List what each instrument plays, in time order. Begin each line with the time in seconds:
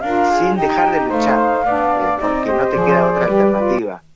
0.00 double bass D4, saxophone F4, flute A#4 F5
0.30 flute G#4
0.55 double bass D#4, saxophone D#4, flute G4 G5
1.09 double bass A3, flute C5 F5
1.64 double bass B3, saxophone D4, flute D5
2.19 double bass C4, saxophone D#4, flute D#5
2.46 saxophone G4, flute C5
2.72 double bass F3, saxophone G#4, flute D5
3.25 double bass G3, saxophone G4, flute B4
3.55 saxophone F4